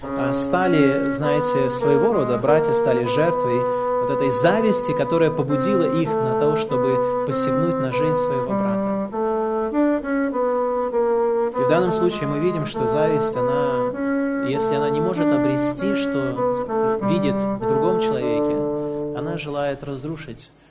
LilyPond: \new Staff \with { instrumentName = "bassoon" } { \time 4/4 \tempo 4 = 99 cis4 cis'4 b4 ais8 gis8 | ais4 b2.~ | b4 c'4 a4 b4 | c'4 b4 g4 a4 |
d'8 cis'8 b4 ais4 b8 a8 | gis4 a4 b4 cis'4 | a4 d'4 cis'4 b8 a8 | g4 a4 d2 | }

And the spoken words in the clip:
а, стали, знаете, своего рода, братья стали жертвой вот этой зависти, которая побудила их на то, чтобы посягнуть на жизнь своего брата. И в данном случае мы видим, что зависть, она, если она не может обрести, что видит в другом человеке, она желает разрушить